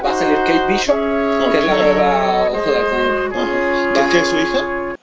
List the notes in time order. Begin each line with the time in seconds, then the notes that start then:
0.00 D#4 F#4 C5 F#5
0.86 C#4 G#4 C#5 E5
1.66 F#3 A4 D#5
2.51 G#3 G#4 C5
2.91 F#4
3.30 C#3 F4 G#4 C#5